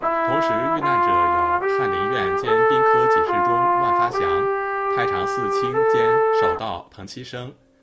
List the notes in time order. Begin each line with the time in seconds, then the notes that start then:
0.02 E4
0.81 F4
1.61 G4
2.46 A4
3.27 F4
4.13 G4
5.73 A4